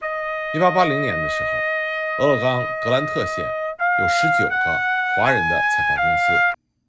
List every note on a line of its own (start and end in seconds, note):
0.01 3.76 D#5
3.78 4.50 F5
4.50 5.25 F#5
5.25 5.97 G#5
5.97 6.53 F5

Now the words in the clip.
1880年的时候，俄勒冈格兰特县 有19个华人的采矿公司。